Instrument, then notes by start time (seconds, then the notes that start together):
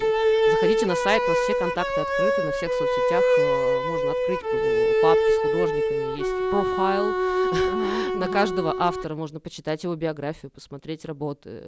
violin
0.00 A4
0.87 B4
1.77 C#5
2.65 B4
4.41 A4
6.18 F#4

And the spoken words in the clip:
заходите на сайт, у нас все контакты открыты, на всех соцсетях э, можно открыть папки с художниками, есть профайл на каждого автора, можно почитать его биографию, посмотреть работы.